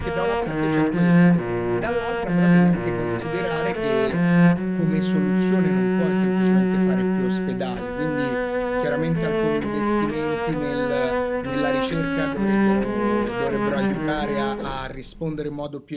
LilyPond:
\new Staff \with { instrumentName = "cello" } { \time 4/4 \tempo 4 = 131 ais4 dis4 f4 ais,4 | ais4 f4 ais,4 ais4~ | ais16 a8. f4 fis2~ | fis1~ |
fis4 b2. | a4 gis4 ais4 b4~ | b4 c'4 cis'4 g4 | gis4 ais8 gis8 g8 dis8 gis4 | }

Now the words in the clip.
Che da una parte c'è questo, dall'altra però devi anche considerare che come soluzione non puoi semplicemente fare più ospedali, quindi chiaramente alcuni investimenti nel, nella ricerca dovrebbero, dovrebbero aiutare a, a, rispondere in modo più